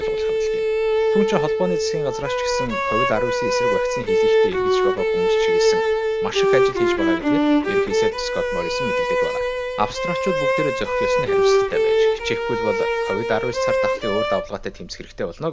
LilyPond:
\new Staff \with { instrumentName = "violin" } { \time 4/4 \tempo 4 = 133 a'1~ | a'4 b'4 cis''4 b'4~ | b'4 a'4 fis'4 a'4~ | a'2 g'4 f'8 e'8 |
d'4 g'8 a'8 b'2~ | b'2 c''2 | b'4 g'4 a'4 ais'4~ | ais'2 c''4 d''4 | }